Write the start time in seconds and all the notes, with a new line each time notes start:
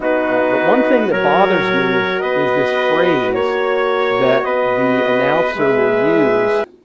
0.00 B3 D#4 F#4 B4
1.08 F#3 F#4 A#4 C#5
2.19 B3 B4 D#5
3.33 A#3 C#5
4.42 B3 B4 D#5
5.54 G#3 G#4 E5